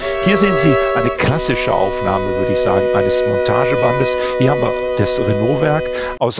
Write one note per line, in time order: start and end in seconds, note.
0.00 1.20 A#3
0.00 1.16 G4
0.00 1.17 C#5
0.00 1.18 E5
1.16 6.18 B3
1.16 6.16 F#4
1.16 6.17 B4
1.16 6.18 D#5